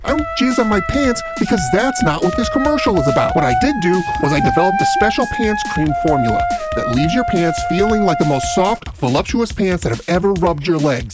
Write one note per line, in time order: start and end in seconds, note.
0.03 1.44 E5
1.44 2.17 F#5
2.19 2.92 D#5
2.92 3.29 E5
3.29 3.66 F#5
3.66 4.38 G#5
4.38 5.12 G5
5.12 5.85 G#5
5.87 6.58 F5
6.58 6.94 D#5
6.96 8.79 F5